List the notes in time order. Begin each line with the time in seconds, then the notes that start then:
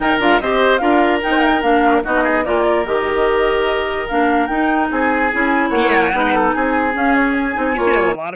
0.00 D#4 A#4 G5
0.19 D4 F4 F5
0.40 C4 G4 C5 D#5
0.77 D4 F4 A#4 F5
1.22 D#4 G5
1.62 A#3 D4 F5
2.04 B3 D#4 F#4 D#5
2.23 G#4
2.44 A#3 F4 A#4 D5
2.85 D#3 G4 D#5
4.08 A#3 D4 F5
4.46 D#4 G5
4.91 C4 G#4 G#5
5.32 C#4 E4
5.69 A#3 C#5 F#5
6.12 B3 D#4 B4
6.34 A4
6.51 C4 G#4 G#5
6.92 C#4 F5
7.15 C#5
7.32 G#5
7.53 C4 D#4
7.74 A#3 F4 C#5